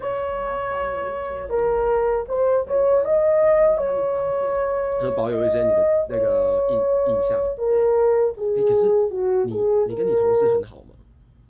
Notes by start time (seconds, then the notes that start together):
0.00 C#5
1.49 A#4
2.28 C5
2.67 C#5
3.04 D#5
3.77 C#5
5.31 D#5
6.09 C#5
7.57 A#4
8.37 G#4
9.10 F#4
9.50 G#4
9.89 A#4